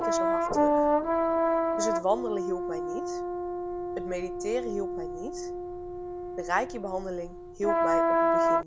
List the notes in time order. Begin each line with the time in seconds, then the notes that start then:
0.00 E4
0.54 D4
1.03 E4
2.02 F4
7.62 E4